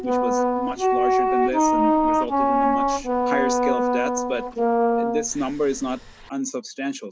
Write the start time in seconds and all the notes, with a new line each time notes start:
0.00 B3
0.75 F#4
1.50 D#4
2.25 C#4
3.00 B3
4.53 A#3